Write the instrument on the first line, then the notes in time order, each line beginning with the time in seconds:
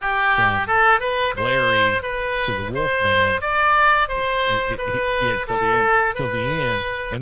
oboe
0.01 G4
0.67 A4
1.00 B4
1.36 C5
2.02 B4
2.75 C5
3.41 D5
4.08 C5
4.78 B4
5.47 A4
6.14 B4